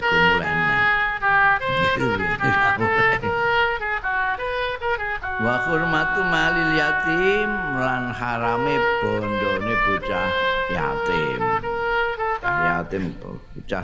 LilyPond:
\new Staff \with { instrumentName = "oboe" } { \time 4/4 \tempo 4 = 150 ais'4 gis'2 g'4 | c''4 ais'8 gis'8 g'4 a'4 | ais'4. gis'8 fis'4 b'4 | ais'8 gis'8 fis'2.~ |
fis'1~ | fis'4 ais'2 c''4 | d''4 c''2 ais'4~ | ais'8 a'8 ais'4. a'8 f'4 | }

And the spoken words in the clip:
digo mulih neh. Wa hurmatu malil yatim lan harame bondone bocah yatim. Cah yatim bocah